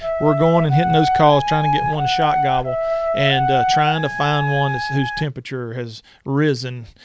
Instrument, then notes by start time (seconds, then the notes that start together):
flute
0.00 E5
0.67 F#5
1.28 G#5
1.96 F#5
2.63 E5
3.29 F#5
3.92 G#5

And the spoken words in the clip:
We're going and hitting those calls, trying to get one to shot gobble, and uh, trying to find one whose temperature has risen